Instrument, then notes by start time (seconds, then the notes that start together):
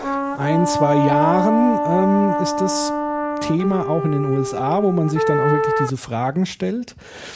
trombone
0.00 C#4
0.43 D4
3.58 G4
5.15 A4